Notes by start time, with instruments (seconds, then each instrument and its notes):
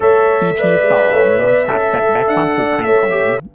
0.00 tuba A3, trombone A4, horn C#5, trumpet E5
0.58 trombone B4, horn D5
0.81 tuba G#3
1.12 tuba A3, horn C#5
1.38 tuba B3, horn D5
1.67 tuba C#4, trombone A4, horn E5
2.00 tuba A3
2.27 tuba D4, trumpet F#5
2.55 horn D5
2.83 tuba A3, horn C#5, trumpet E5
3.10 trombone G4